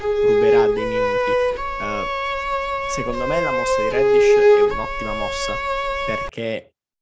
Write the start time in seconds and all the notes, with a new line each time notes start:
0.00 G#4
0.76 B4
1.56 C#5
3.13 C5
3.91 G#4
4.70 C#5